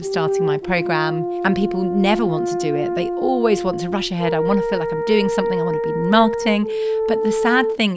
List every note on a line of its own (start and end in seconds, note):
0.00 0.60 G4
0.62 4.19 F4
4.19 6.59 A#4
6.62 7.78 A4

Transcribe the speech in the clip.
of starting my program. And people never want to do it. They always want to rush ahead. I want to feel like I'm doing something, I want to be marketing. But the sad thing